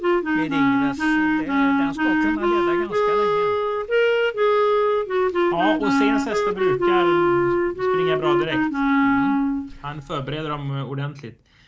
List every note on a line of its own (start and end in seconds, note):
0.00 0.22 F4
0.22 0.46 D#4
0.46 0.95 C#4
0.97 1.44 D#4
1.44 1.93 C#4
1.94 2.38 D#4
2.38 2.87 F4
2.89 3.86 G#4
3.88 4.34 A#4
4.34 5.06 G#4
5.06 5.30 F#4
5.31 5.55 F4
5.56 5.78 D#4
5.78 6.27 C#4
6.29 6.53 G#4
6.55 6.78 F#4
6.78 7.75 F4
7.75 8.20 F#4
8.20 8.44 F4
8.47 8.70 D#4
8.70 9.66 C#4